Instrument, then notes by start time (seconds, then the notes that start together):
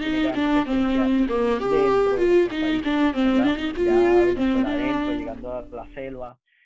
viola
0.00 D#4
0.35 D4
0.65 C4
1.29 A#3
1.60 G4
2.17 F4
2.51 D#4
2.84 D4
3.13 C4
3.43 D4
3.57 D#4
3.76 F4
4.36 C4
4.65 D4